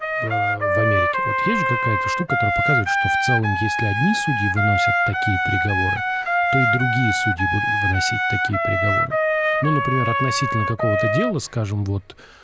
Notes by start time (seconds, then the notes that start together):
0.00 D#5
0.29 F5
0.60 D5
1.13 C5
2.28 F5
2.85 G5
3.42 G#5
4.55 F5
5.12 F#5
5.68 G#5
5.96 F#5
6.25 F5
6.78 F#5
7.37 G#5
7.93 F#5
8.52 E5
9.10 D#5
9.63 C#5
10.79 D#5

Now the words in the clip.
в, в- Америке. Вот есть же какая-то штука, которая показывает, что в целом, если одни судьи выносят такие приговоры, то и другие судьи будут выносить такие приговоры. Ну, например, относительно какого-то дела, скажем, вот